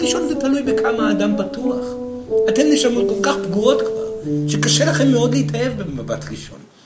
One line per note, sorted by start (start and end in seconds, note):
0.00 0.33 B3
0.33 0.65 C#4
0.65 0.98 A3
0.98 1.30 D4
1.30 1.61 C#4
1.61 2.26 B3
2.29 2.94 A3
2.95 3.59 G3
3.59 4.22 A3
4.22 5.53 D3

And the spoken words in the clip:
ראשון זה תלוי בכמה האדם פתוח. אתן נשמות כל כך פגועות כבר, שקשה לכם מאוד להתאהב במבט ראשון.